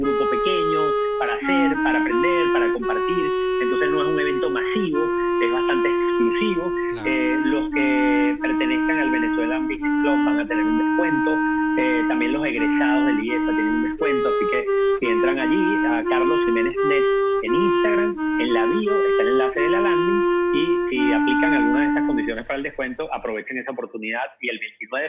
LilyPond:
\new Staff \with { instrumentName = "clarinet" } { \time 4/4 \tempo 4 = 86 gis'2 cis'8 dis'8 f'4 | fis'2. f'4~ | f'2 dis'4 d'4 | dis'2 d'4 dis'4~ |
dis'2 d'4 dis'4 | gis'4 g'8 f'8 dis'4 f'4 | g'4 f'4 dis'8 f'8 g'4 | f'2 d'2 | }